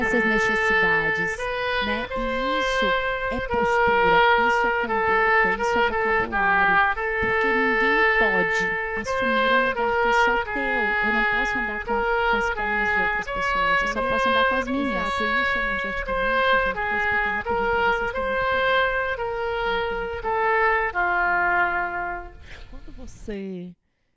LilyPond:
\new Staff \with { instrumentName = "oboe" } { \time 4/4 \tempo 4 = 86 a'2 b'4 c''4~ | c''4 ais'2 a'4 | ais'8 a'8 g'4 a'2~ | a'4 c''4 ais'4 gis'4~ |
gis'4 ais'4 gis'4 cis''4 | c''4 cis''2 c''4 | gis'4 ais'4 c''4. ais'8~ | ais'4 a'4 f'2 | }